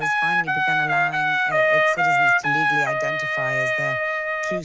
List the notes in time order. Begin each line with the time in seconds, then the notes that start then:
0.00 G#5
0.46 F#5
0.88 F5
1.12 F#5
1.51 D#5
1.97 F5
2.43 G#5
2.85 D#5